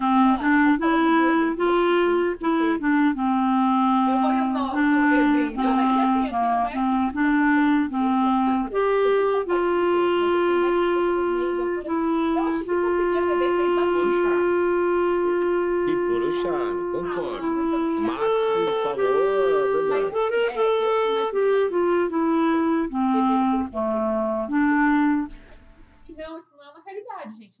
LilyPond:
\new Staff \with { instrumentName = "clarinet" } { \time 4/4 \tempo 4 = 76 c'8 d'8 e'4 f'4 e'8 d'8 | c'2 d'4 c'4 | ais8 c'8 d'4 c'4 g'4 | f'2. e'4 |
f'1~ | f'2 e'4 a'4 | g'4. a'16 ais'16 a'4 g'8 f'8 | e'4 c'4 a4 d'4 | }